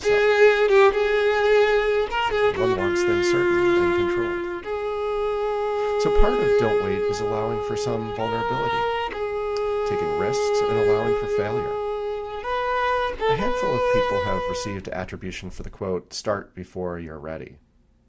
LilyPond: \new Staff \with { instrumentName = "violin" } { \time 4/4 \tempo 4 = 130 gis'4. g'8 gis'2~ | gis'8 ais'8 gis'8 fis'8 f'2~ | f'2 gis'2~ | gis'1~ |
gis'4.~ gis'16 ais'2 gis'16~ | gis'1~ | gis'2. b'4~ | b'8 a'8 b'2. | }